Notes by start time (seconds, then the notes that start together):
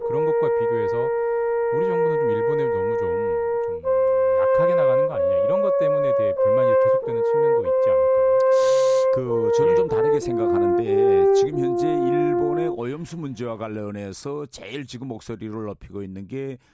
0.00 A#4
3.83 C5
5.11 C#5
6.36 C5
7.02 A#4
7.64 C5
9.26 A#4
9.88 A4
10.21 F4
10.85 G4
11.51 F4